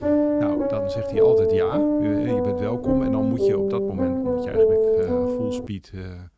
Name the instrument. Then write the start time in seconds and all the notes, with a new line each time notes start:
tuba
0.01 D4
0.58 C#4
1.14 A3
1.71 D4
2.26 B3
2.85 C4
3.38 G3
3.97 C4
4.23 B3
4.53 A3
5.07 B3